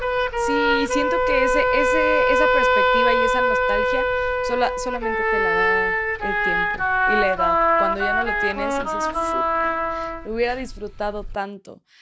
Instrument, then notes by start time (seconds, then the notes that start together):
oboe
0.00 B4
0.32 A#4
0.89 B4
5.01 A4
6.19 G#4
6.78 F#4
7.37 E4
7.99 F#4
8.24 G#4
8.55 C#4
8.83 D#4
9.13 E4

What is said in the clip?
Sí, siento que ese, ese, esa perspectiva y esa nostalgia sola, solamente te la da el tiempo y la edad. Cuando ya no lo tienes, dices, puta, lo hubiera disfrutado tanto.